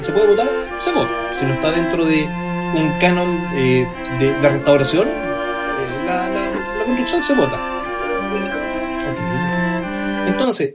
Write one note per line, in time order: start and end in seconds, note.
0.00 0.36 D4
0.00 1.33 F4
0.00 0.65 A4
0.00 0.64 F5
0.36 0.68 C4
0.64 1.34 A#3
0.64 1.35 D5
0.64 1.95 G5
1.34 1.97 C4
1.34 1.97 E4
1.34 5.23 C5
1.97 3.92 F3
1.97 3.93 F4
1.97 3.94 A5
3.93 4.57 C4
3.93 4.58 E4
3.93 4.59 G5
4.57 5.23 A3
4.57 5.86 F4
4.57 4.93 F5
4.93 6.54 G5
5.23 5.88 A#3
5.23 5.89 D5
5.86 6.54 C4
5.86 6.52 E4
5.86 7.18 C5
6.54 6.87 F4
6.54 8.49 F4
6.54 7.84 A5
6.87 7.20 E4
7.18 7.51 D4
7.18 8.48 D5
7.51 7.83 C4
7.84 8.18 A#3
7.84 9.14 G5
8.18 8.49 G3
8.49 9.14 C4
8.49 9.14 E4
8.49 10.13 C5
9.15 9.82 F3
9.15 9.48 F4
9.15 9.81 A5
9.50 9.82 E4
9.81 10.45 G3
9.81 10.45 D4
9.81 10.45 G5
10.13 10.45 B4